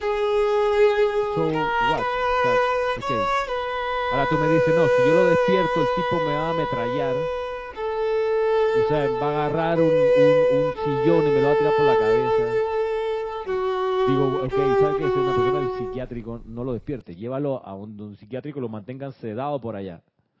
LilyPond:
\new Staff \with { instrumentName = "violin" } { \time 4/4 \tempo 4 = 120 gis'2. ais'4 | b'2 cis''4 b'4~ | b'1~ | b'2.~ b'8 a'8~ |
a'2.~ a'8 b'8~ | b'4. a'2~ a'8~ | a'2. fis'4~ | fis'4 g'4 fis'2 | }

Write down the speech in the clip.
So what? O sea, ok. Ahora tú me dices, no, si yo lo despierto, el tipo me va a ametrallar. O sea, va a agarrar un, un, sillón y me lo va a tirar por la cabeza digo, ok, ¿sabe que es una persona de un psiquiátrico? No lo despierte, llévalo a un, psiquiátrico, lo mantengan sedado por allá.